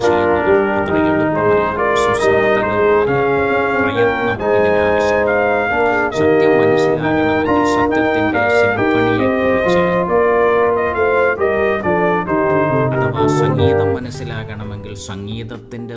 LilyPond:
<<
  \new Staff \with { instrumentName = "trumpet" } { \time 4/4 \tempo 4 = 137 ais'2. c''4 | d''4 dis''4 c''4 f''4~ | f''4 g''4 gis''2 | f''2 dis''2 |
g''4 ais''4 g''4 f''4 | g''4 dis''2 d''4~ | d''8 dis''8 f''4 dis''4 d''4 | c''4. ais'8 a'4 g'4 | }
  \new Staff \with { instrumentName = "horn" } { \time 4/4 f'4 g'2 gis'4 | ais'2 gis'2~ | gis'4 ais'4 c''2~ | c''4 ais'8 gis'8 g'2 |
ais'2. d''4 | ais'4 c''2 ais'4~ | ais'4 c''4 ais'4 a'4 | g'4 a'8 g'8 fis'4 d'4 | }
  \new Staff \with { instrumentName = "trombone" } { \time 4/4 d'2 dis'2 | f'4 dis'2 cis'4~ | cis'2 dis'2~ | dis'4 d'4 ais2 |
dis'4 f'4 dis'4 ais'4 | g'2 f'2~ | f'2 g'4 d'4 | dis'2 a8 ais16 c'16 ais4 | }
  \new Staff \with { instrumentName = "tuba" } { \time 4/4 ais4 g4 dis4 gis4~ | gis4 g4 gis4 cis4 | cis'8 c'8 ais4 gis2~ | gis4 ais4 dis2 |
dis'4 d'4 dis'4 ais4 | dis'4 c'4 f4 ais4~ | ais4 a4 g4 f4 | dis8 d8 c4 d4 g,4 | }
>>